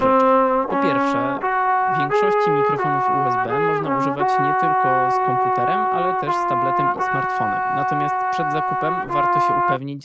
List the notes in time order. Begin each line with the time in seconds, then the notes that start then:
0.00 C4
0.71 C#4
1.41 F#4
2.09 G#4
2.78 F#4
3.48 G#4
3.83 C#4
4.19 F#4
6.26 F4
6.98 F#4
9.08 F4